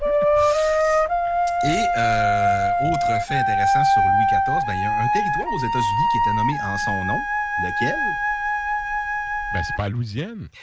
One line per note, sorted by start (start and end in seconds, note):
0.00 0.52 D5
0.52 1.07 D#5
1.08 3.26 F5
3.27 4.62 G5
4.62 5.43 G#5
5.44 6.51 A#5
6.51 9.78 G#5